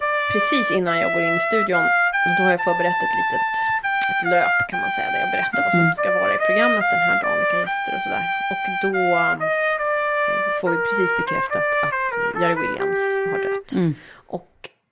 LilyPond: \new Staff \with { instrumentName = "trumpet" } { \time 4/4 \tempo 4 = 141 d''2 e''2 | f''4 g''4 a''2~ | a''4 g''4 f''4 g''4~ | g''4 f''4 d''4 dis''4 |
f''4 d''4 g''2~ | g''4 f''4 dis''4 d''4~ | d''4 ais'4. c''8 d''4 | c''8 ais'8 a'8 b'8 g'2 | }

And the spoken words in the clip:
precis innan jag går in i studion, då har jag förberett ett litet ett löp kan man säga, där jag berättar vad som ska vara i programmet den här dagen, vilka gäster och sådär. Och då eh, får vi precis bekräftat att Jerry Williams har dött. Och